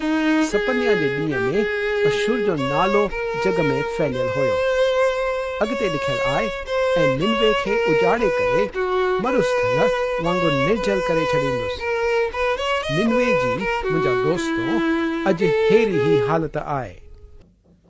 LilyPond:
\new Staff \with { instrumentName = "violin" } { \time 4/4 \tempo 4 = 117 dis'4 gis'4. g'8 gis'4~ | gis'4 cis''4 ais'2 | c''2. cis''4~ | cis''4 c''4 cis''4 ais'4 |
b'4 fis'4 b'2 | cis''4 b'2 ais'4 | b'8 cis''8 dis''8 b'4 ais'8 fis'4 | e'2 a'4 gis'4 | }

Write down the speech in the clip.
सपन्या जे ॾींहं में अशूर जो नालो जग में फैलियल हुयो अॻिते लिखियल आहे ऐं निनवे खे उजाड़े करे मरुस्थल वांगुरु निर्जल करे छॾींदुसि निनवे जी मुंहिंजा दोस्तो अॼु हेरी ई हालत आहे